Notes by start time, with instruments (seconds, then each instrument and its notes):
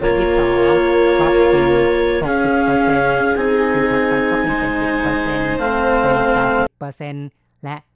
0.00 bassoon A#3, cello A#3, viola F4, clarinet C#5
2.23 cello C#4, bassoon C#4, viola G#4, clarinet F5
3.35 bassoon C4, cello D#4, clarinet G#5
4.45 bassoon G#3, viola C5
5.58 bassoon A3, cello C4, clarinet F5